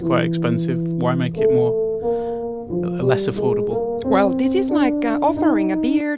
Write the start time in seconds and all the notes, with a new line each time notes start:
0.00 E3
1.36 A3
2.02 A#3
2.70 F3
3.02 G3
3.36 G#3
3.70 A#3
4.04 C4
4.69 D4
5.36 D#4